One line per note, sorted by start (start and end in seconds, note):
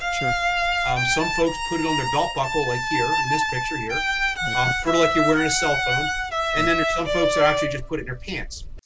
0.00 0.95 F5
0.95 1.19 G5
1.19 1.43 A5
1.46 2.43 A#5
2.43 3.89 A5
3.89 4.35 G5
4.35 4.84 F#5
4.87 5.35 E5
5.35 6.31 F#5
6.31 7.04 E5
7.06 7.79 D5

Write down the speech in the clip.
Sure. Um, some folks put it on their belt buckle, like here in this picture here, right. um, sort of like you're wearing a cell phone. And right. then there's some folks that actually just put it in their pants,